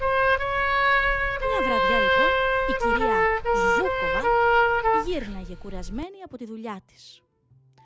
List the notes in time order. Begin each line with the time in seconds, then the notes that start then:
0.00 C5
0.38 C#5
1.40 C5
2.80 A#4
2.99 A4
3.44 A#4
3.83 C5
4.23 A#4
4.83 A4